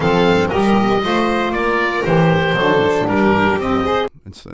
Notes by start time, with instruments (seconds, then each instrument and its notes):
0.00 double bass F3, saxophone C4, violin A4, oboe F5
0.47 double bass G3, saxophone G4, violin A#4, oboe D#5
1.01 double bass A3, saxophone F4, violin C5
1.50 double bass A#3, violin A#4, oboe D5
2.04 double bass E3, saxophone G4, oboe C5
2.53 double bass F#3, saxophone D4, violin A4
3.07 double bass G3, violin G4, oboe A#4
3.57 double bass C4, saxophone C4, oboe D#5
3.84 saxophone G#4, violin C5